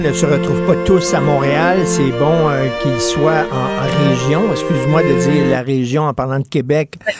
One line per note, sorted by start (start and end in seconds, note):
0.00 1.05 F3
0.00 1.05 A3
0.00 2.76 F4
0.00 2.10 C5
1.05 1.35 G3
1.05 1.38 A#3
1.35 1.70 A3
1.35 1.73 C4
1.75 2.09 F3
1.75 2.09 A3
2.09 2.79 A#3
2.09 3.14 A#3
2.09 3.49 D5
2.78 3.49 F4
2.78 4.88 A#4
3.14 3.49 A3
3.49 3.84 G3
3.49 4.88 G4
3.49 3.82 D#5
3.82 4.18 F3
3.82 4.17 D5
4.17 4.87 D#3
4.17 5.57 C5
4.87 5.57 F3
4.87 5.24 F4
4.87 5.57 A4
5.24 5.57 D#4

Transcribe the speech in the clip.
ne se retrouvent pas tous à Montréal. C'est bon euh, qu'ils soient en, en région. Excuse-moi de dire la région en parlant de Québec.